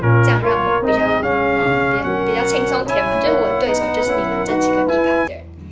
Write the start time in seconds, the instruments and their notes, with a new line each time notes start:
0.00 tuba A#2, trombone C#4, horn F4, trumpet A#4
0.41 tuba A#3, trombone F4, horn A#4, trumpet C#5
0.81 tuba C4, trombone D#4, trumpet D#5
1.04 horn G#4
1.22 tuba C#4, trombone C#4, trumpet F5
1.62 tuba C#3
2.03 tuba F#3, horn A#4, trumpet F#5
2.83 tuba C#4, trombone E4, horn C#5, trumpet G#5
3.24 tuba A#3, trumpet F#5
3.65 tuba B3, trombone D#4, horn B4
4.06 tuba C#4, trombone E4
4.28 horn A#4
4.46 tuba D#4, trombone F#4, horn B4
4.87 tuba E4, trombone E4, trumpet G#5